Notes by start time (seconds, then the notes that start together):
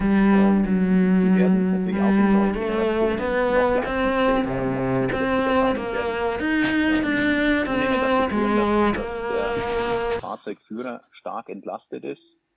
0.00 G3
0.65 F#3
1.92 G3
2.54 A3
3.18 B3
3.85 C4
4.44 C3
5.12 C4
5.75 A#3
6.39 D#4
7.03 D4
7.65 C4
8.30 G#3
8.96 A#3